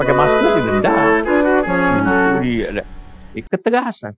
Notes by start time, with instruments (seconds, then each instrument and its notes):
0.00 bassoon B3, clarinet F#4, oboe B4, flute D#5
0.23 bassoon A3
0.40 bassoon G#3, clarinet G#4, flute E5
0.64 clarinet F#4, flute D#5
0.81 bassoon A3, clarinet E4, oboe A4, flute C#5
1.23 bassoon D4, clarinet F4, oboe G#4, flute B4
1.42 clarinet F#4, oboe F#4
1.61 bassoon F3, clarinet C#4, oboe G#4, flute C#5
2.03 bassoon F#3, oboe F#4, flute A4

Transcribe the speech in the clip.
pakai masker didenda, dihukum, di, di ketegasan.